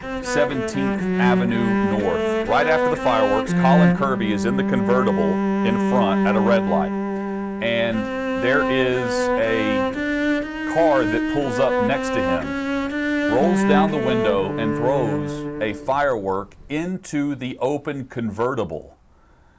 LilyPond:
\new Staff \with { instrumentName = "cello" } { \time 4/4 \tempo 4 = 121 c'8 b8 a8 g8 fis4 g4 | a4 b4 c'4 f4 | g1~ | g1 |
c'2 b4 c'4 | d'4 dis'2 b4 | c'4 cis'4 d'4 g4 | a4 d2. | }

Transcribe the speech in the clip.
17th Avenue North. Right after the fireworks, Colin Kirby is in the convertible in front at a red light, and there is a car that pulls up next to him rolls down the window and throws a firework into the open convertible.